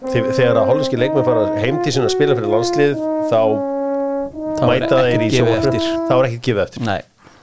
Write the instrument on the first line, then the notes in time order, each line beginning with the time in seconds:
horn
0.02 C4
0.95 D#4
1.66 F4
1.94 F#4
2.41 F4
2.91 D#4
3.35 C#4
4.33 D#4
4.79 E4
5.07 D#4
5.29 E4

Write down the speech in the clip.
Þe- Þegar að hollenski leikmenn fara heim til sinna að spila fyrir landslið, þá Það mæta þeir í eftir. Það var ekkert gefið eftir.